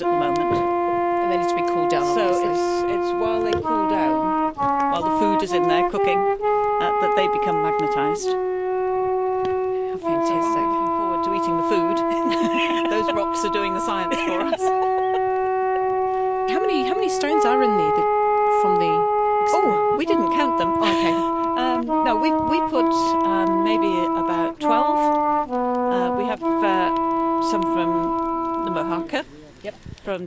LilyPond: \new Staff \with { instrumentName = "saxophone" } { \time 4/4 \tempo 4 = 66 f'1 | dis'4 cis'8 dis'8 f'8 g'8 gis'4~ | gis'4 fis'2 e'4~ | e'1 |
fis'2. gis'4~ | gis'2 e'2 | dis'4 e'2 d'4 | b4 e'2. | }